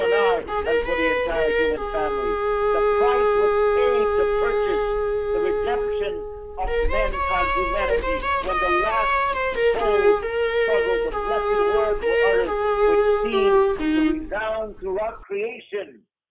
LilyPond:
\new Staff \with { instrumentName = "viola" } { \time 4/4 \tempo 4 = 135 ais'4 gis'8 ais'8 b'4 ais'4 | gis'1~ | gis'1~ | gis'2. ais'8 c''8 |
cis''4. c''16 ais'16 c''8 cis''8 dis''4 | cis''4 c''8 ais'8 gis'4 ais'4~ | ais'4 gis'2 ais'4 | gis'2 g'4 dis'4 | }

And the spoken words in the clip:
and I and for the entire human family. The price was paid to purchase the redemption of mankind, humanity. When the last soul struggled, the blessed words were uttered, which seemed to resound throughout creation.